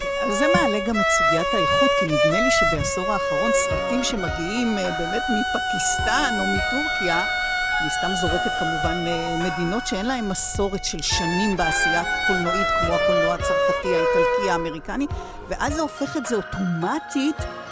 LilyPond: \new Staff \with { instrumentName = "violin" } { \time 4/4 \tempo 4 = 130 cis''2 e''4 cis''4~ | cis''8 d''8 e''4 cis''2~ | cis''4 fis''2.~ | fis''1~ |
fis''1~ | fis''1 | a''4 g''4 fis''4 e''4 | d''4 cis''4 b'2 | }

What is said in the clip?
כן, אבל זה מעלה גם את סוגיית האיכות, כי נדמה לי שבעשור האחרון סרטים שמגיעים אה, באמת מפקיסטן או מטורקיה, אני סתם זורקת כמובן אה, מדינות שאין להן מסורת של שנים בעשייה קולנועית, כמו הקולנוע הצרפתי, האיטלקי, האמריקני, ואז זה הופך את זה אוטומטית